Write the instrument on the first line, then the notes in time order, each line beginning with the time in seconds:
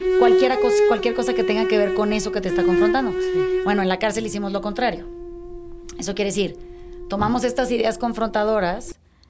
viola
0.00 F#4
0.52 G#4
0.98 F#4
2.47 F4
2.99 F#4
3.96 F4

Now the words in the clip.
cualquiera cosa, cualquier cosa que tenga que ver con eso que te está confrontando. Bueno, en la cárcel hicimos lo contrario. Eso quiere decir, tomamos estas ideas confrontadoras